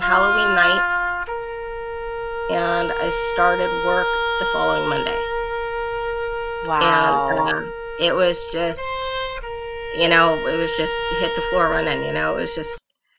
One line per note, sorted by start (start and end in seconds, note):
0.00 1.26 F4
1.27 8.76 A#4
8.76 9.40 C5
9.42 12.77 A#4